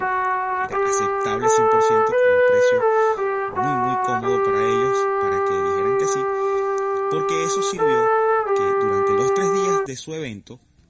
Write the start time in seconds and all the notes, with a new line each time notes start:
0.00 F#4
0.72 G4
1.41 A4
2.11 B4
2.80 A4
3.16 G4
3.55 F#4
4.23 G4
7.78 A4
8.46 G4